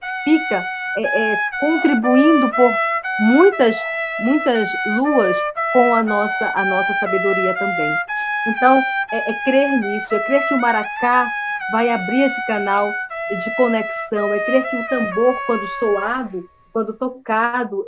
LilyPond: \new Staff \with { instrumentName = "trumpet" } { \time 4/4 \tempo 4 = 119 fis''2 gis''4 fis''4 | d''4 e''4 fis''4 e''4~ | e''4 fis''4 d''4 e''4 | fis''4 g''4 e''4 f''4 |
gis''4 g''4 gis''4. fis''8 | e''4 fis''8 gis''16 a''16 gis''4 fis''4~ | fis''2 e''2 | dis''4 e''8 dis''8 cis''2 | }